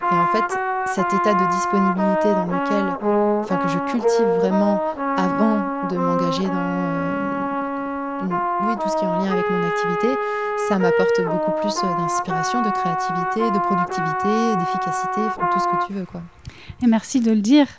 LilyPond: \new Staff \with { instrumentName = "trombone" } { \time 4/4 \tempo 4 = 121 f'4 fis'4 f'2 | dis'4 cis'4 gis4 cis'4 | ais4 dis'4 cis'2 | c'4 cis'2.~ |
cis'8. f'4 dis'4 gis'4~ gis'16~ | gis'4.~ gis'16 ais'4 dis'4 f'16~ | f'8. fis'2~ fis'16 f'4 | fis'2. f'4 | }